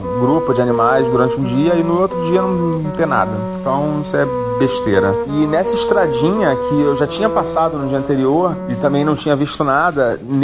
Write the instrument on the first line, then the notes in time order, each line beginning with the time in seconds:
bassoon
0.00 B3
0.66 A#3
1.41 F#3
2.07 B3
2.82 F#3
4.19 B3
4.90 A#3
5.26 G#3
5.62 A#3
6.33 B3
7.04 E3
7.74 C#3
8.48 F#3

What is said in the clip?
grupo de animais durante um dia e no outro dia não ter nada. Então isso é besteira. E nessa estradinha que eu já tinha passado no dia anterior e também não tinha visto nada,